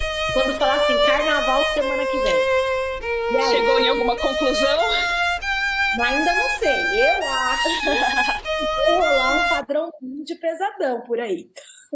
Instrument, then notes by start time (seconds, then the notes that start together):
violin
0.00 D#5
0.59 D5
1.19 D#5
1.80 C5
3.01 A#4
4.17 D#5
4.79 F5
5.41 G5
5.98 G#5
6.62 G5
7.20 A#5
7.79 G#5
8.44 D#5
9.00 F5